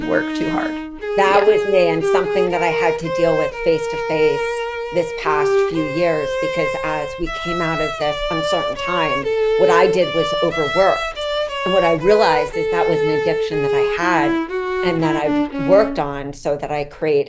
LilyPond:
\new Staff \with { instrumentName = "violin" } { \time 4/4 \tempo 4 = 120 dis'2 gis'2 | g'8 gis'8 ais'4 c''4 ais'4~ | ais'2~ ais'8 g'4 c''8~ | c''2~ c''8 e''4. |
d''4. cis''4 a'4. | d''4 e''4~ e''16 d''8. cis''4 | b'4 a'2 gis'4 | e'4 fis'4 e'8 d'8 cis'4 | }